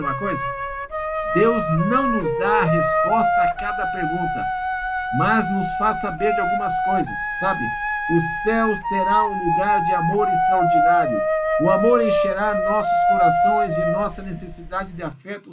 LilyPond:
\new Staff \with { instrumentName = "flute" } { \time 4/4 \tempo 4 = 136 cis''2 dis''2 | cis''4 ais'4 dis''4 f''4 | fis''1~ | fis''2 f''4 fis''4 |
gis''1 | ais''4 gis''2 fis''4 | f''4 dis''2 d''4 | dis''4 f''2 dis''4 | }